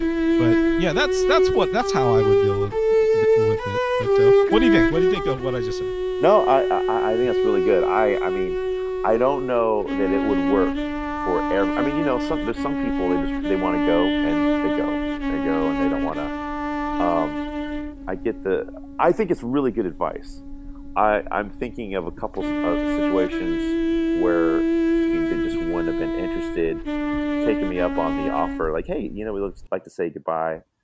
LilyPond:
\new Staff \with { instrumentName = "viola" } { \time 4/4 \tempo 4 = 67 e'4 fis'4 g'4 a'4 | b'8 g'8 e'8 fis'16 g'16 fis'2~ | fis'2. cis'4 | d'2 cis'4 d'4~ |
d'4 cis'4 d'2 | cis'1~ | cis'4 d'4 e'2~ | e'2 d'4 cis'4 | }